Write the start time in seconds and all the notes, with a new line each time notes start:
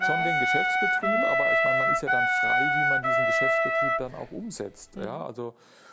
0.00 F#5
1.02 E5
2.06 F#5
3.03 E5